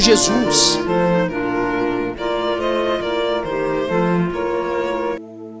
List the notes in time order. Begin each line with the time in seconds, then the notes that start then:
0.00 A#2 D4 F4 D5
0.20 C3 D#4
0.41 D3 F4 A#4
0.63 D#3
0.84 F3 A4 C5
1.11 D#4
1.28 A#2 D4 F4 A#4
2.17 A#3 F4 A#4 D5
2.56 A3 C5 D#5
3.00 A#3 A#4 D5
3.43 D#3 G4 C5
3.85 F3 F4 A4
4.30 A#3 A#4 C#5